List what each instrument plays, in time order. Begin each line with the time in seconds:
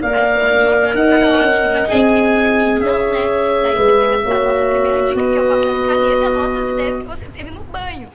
0.00 tuba A#3, clarinet A#4, horn D5, oboe F5
0.93 tuba D#4, horn D#5, oboe F#5
1.40 tuba C#4
1.88 tuba C4, clarinet G#4, oboe G#5
2.80 tuba C#4, horn C#5, oboe E5
3.75 tuba G#3, horn B4
4.23 tuba A#3, clarinet F#4, horn C#5
5.14 tuba B3, horn B4, oboe D#5